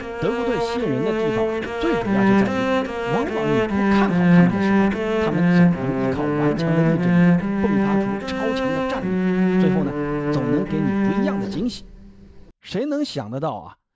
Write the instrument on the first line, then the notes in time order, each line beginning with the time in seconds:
cello
0.00 A#3
0.80 A3
1.65 A#3
2.05 G3
2.46 C4
2.85 A#3
3.28 A3
3.69 G3
4.09 F3
4.50 G3
4.93 A3
5.32 F3
5.74 C3
6.15 D3
6.57 E3
6.98 F3
7.40 G3
8.21 C4
9.01 F#3
9.83 D3
10.68 G3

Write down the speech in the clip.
德国队吸引人的地方啊，最主要就在于，往往你不看好他们的时候，他们总能依靠顽强的意志力，迸发出超强的战力，最后呢，总能给你不一样的惊喜。谁能想得到啊？